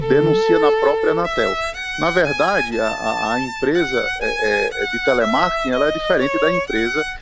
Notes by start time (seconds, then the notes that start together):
0.00 A4
1.24 E5
1.74 F#5
2.24 G#5
2.71 A5
3.74 F#5
4.21 G#5
4.71 F#5
5.20 E5
5.72 D#5
6.19 C#5
6.67 F#5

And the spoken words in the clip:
Denuncia na própria Anatel. Na verdade, a, a empresa é, é, de telemarketing ela é diferente da empresa